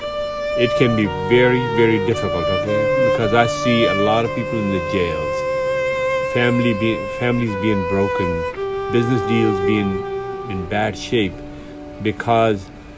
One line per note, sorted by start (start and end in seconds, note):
0.00 1.04 D5
1.04 2.11 A#4
2.13 2.66 D5
2.66 3.19 C5
3.19 4.24 D5
4.24 7.45 C5
7.47 8.54 B4
8.54 10.69 G4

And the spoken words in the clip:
it can be very, very difficult, okay? Because I see a lot of people in the jails, family be, families being broken, business deals being in bad shape because